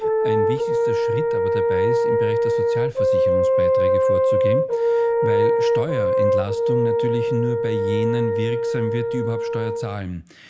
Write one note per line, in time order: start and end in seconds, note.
0.00 0.57 A4
0.57 2.93 A#4
2.95 4.68 C5
4.68 5.86 A#4
5.87 6.46 C5
6.47 9.99 A#4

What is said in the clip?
Ein wichtigster Schritt aber dabei ist, im Bereich der Sozialversicherungsbeiträge vorzugehen, weil Steuerentlastung natürlich nur bei jenen wirksam wird, die überhaupt Steuer zahlen.